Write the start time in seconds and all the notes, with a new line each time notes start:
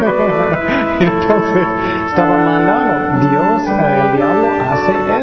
0.00 B3 F#4 B4 D5
0.28 A3
0.51 G#3 E4 E5
1.05 A3 A4 C#5
1.59 A2
2.09 D3 D4 F#5
3.12 F#3 A5
3.65 G3 B4 G5
3.90 G4
4.13 D4 A5
4.19 A4
4.43 G4
4.67 D3 F#4 D5
4.94 A4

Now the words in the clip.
Entonces estaba mandando, Dios, eh, el diablo hace